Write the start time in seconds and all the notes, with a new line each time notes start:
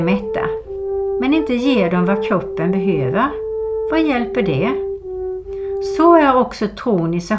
0.00 B4
0.20 A4
0.65 G4
1.30 A4
1.53 B4
1.93 A4
2.37 G4
3.27 A4
4.15 G4
5.00 F#4
5.44 G4